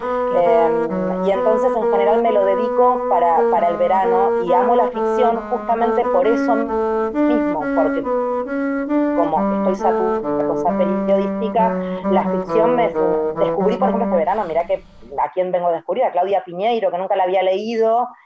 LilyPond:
\new Staff \with { instrumentName = "bassoon" } { \time 4/4 \tempo 4 = 135 b4 ais4 fis4 b4 | ais4 b2~ b8 ais8 | gis4 ais4 b4 a4 | gis4 a8 b8 cis'4 a4 |
d'4 cis'4 b4 cis'4 | d'4 g4 a4 d4 | g2 fis4 g8 fis8 | e4 dis4 e8 fis8 g4 | }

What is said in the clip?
Em, y entonces en general me lo dedico para, para el verano y amo la ficción justamente por eso mismo, porque como estoy saturada de cosa periodística, la ficción me descubrí, por ejemplo, este verano, mira que a quién vengo a descubrir, a Claudia Piñeiro, que nunca la había leído